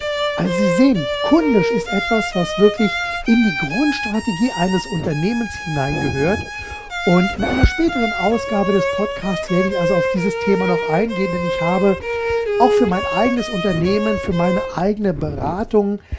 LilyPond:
\new Staff \with { instrumentName = "violin" } { \time 4/4 \tempo 4 = 130 d''4 c''4 d''4 ais'4 | f''4 dis''4 f''4 g''4 | gis''4 ais''2 gis''4~ | gis''2. f''4 |
fis''4 f''4 cis''2 | dis''8 cis''8 c''4 ais'2 | c''2 ais'4 gis'4 | cis''4 dis''4 cis''4 c''4 | }